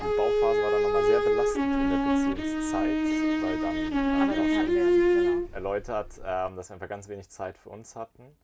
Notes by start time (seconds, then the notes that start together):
0.00 G#4
1.55 C#4
2.37 D#4
3.91 C#4
4.30 D#4
4.67 F4